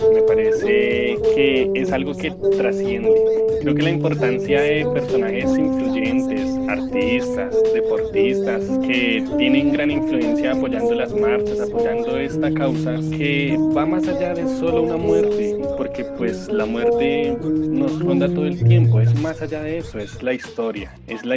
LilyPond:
\new Staff \with { instrumentName = "tuba" } { \time 4/4 \tempo 4 = 100 a4 gis4 a8 g8 fis4 | g4 a4 d4 g8 a8 | b8 g8 c'2~ c'8 b8~ | b8 a4 g4 c'4 d'8~ |
d'8 dis'8 d'8 c'8 ais8 gis4 ais8~ | ais8 dis2 dis'4 cis'8 | c'8 ais8 gis4 cis'4 fis8 gis8 | ais4 dis4 f4 ais,4 | }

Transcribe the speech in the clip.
Me parece que es algo que trasciende. Creo que la importancia de personajes influyentes, artistas, deportistas, que tienen gran influencia apoyando las marchas, apoyando esta causa, que va más allá de solo una muerte, porque pues la muerte nos ronda todo el tiempo, es más allá de eso, es la historia, es la